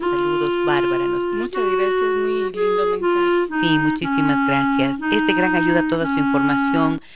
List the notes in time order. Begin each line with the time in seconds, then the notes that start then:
0.00 F4
1.51 F#4
2.53 G#4
2.99 F4
3.47 D#4
4.00 C#4
4.98 D#4
5.99 C#4